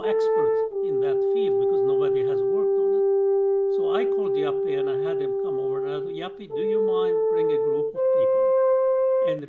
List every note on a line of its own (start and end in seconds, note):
0.00 0.71 A4
0.71 6.49 G4
6.49 7.94 A4
7.94 9.39 C5